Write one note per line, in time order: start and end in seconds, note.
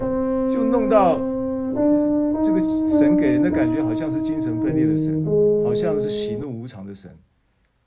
0.00 1.74 C4
1.75 2.33 D4
2.33 2.90 D#4
2.90 3.48 D4
3.51 4.66 D#4
4.66 5.24 D#3
5.25 6.41 G#3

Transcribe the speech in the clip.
就弄到，嗯。这个神给人的感觉好像是精神分裂的神，好像是喜怒无常的神，